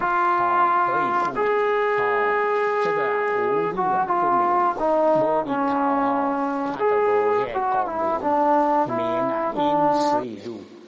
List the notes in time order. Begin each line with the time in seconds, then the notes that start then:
0.00 F4
1.35 G#4
3.76 F#4
4.07 F4
4.79 D#4
5.45 C#4
6.79 G#4
7.53 F#4
7.86 E4
8.21 D4
8.88 E4
9.55 D4